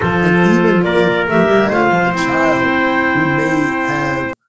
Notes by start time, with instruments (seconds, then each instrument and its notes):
0.00 double bass F3, clarinet F4 C5, trumpet A4
0.83 double bass A#3, trumpet A#4, clarinet D5
1.28 double bass A3, clarinet G4 E5
1.47 double bass G3
1.69 double bass A3, clarinet F4 F5, trumpet C5
1.91 double bass F3
2.12 double bass C4, clarinet E4 G5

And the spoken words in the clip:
And even if you have a child who may have